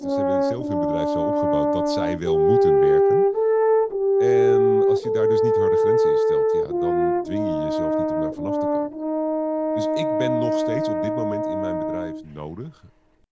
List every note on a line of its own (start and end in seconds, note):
0.00 0.56 C#4
0.58 2.23 D4
2.23 3.34 G4
3.34 3.89 A4
3.90 5.02 G4
5.03 6.69 A4
6.69 7.23 F4
7.23 8.35 D#4
8.36 8.91 D4
8.91 12.24 D#4